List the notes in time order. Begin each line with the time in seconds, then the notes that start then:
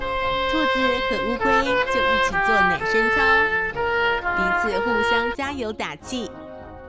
0.00 C5
1.39 A4
1.65 B4
1.85 C5
2.31 G4
2.79 A4
3.75 A#4
4.22 F4
4.71 A#4